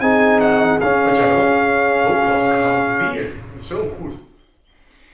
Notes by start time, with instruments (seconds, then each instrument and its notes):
0.00 tuba C4, trombone D#4, horn G#4, trumpet G#5
0.40 trumpet F#5
0.80 trombone C#4, tuba C#4, trumpet F5